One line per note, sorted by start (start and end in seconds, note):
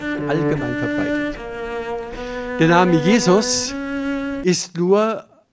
0.00 0.18 D4
0.18 0.57 D3
0.57 1.34 D4
1.35 2.12 A#3
2.15 3.67 B3
3.67 4.44 C#4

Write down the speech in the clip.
Allgemein verbreitet. Der Name Jesus ist nur